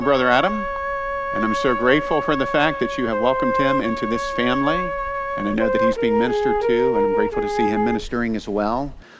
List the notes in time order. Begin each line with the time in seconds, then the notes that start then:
0.00 C#5
3.11 C5
3.82 C#5
5.59 C5
5.96 A#4
6.26 G#4
6.61 A#4
7.31 G#4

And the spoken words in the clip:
brother Adam, and I'm so grateful for the fact that you have welcomed him into this family. And I know that he's being ministered to, and I'm grateful to see him ministering as well.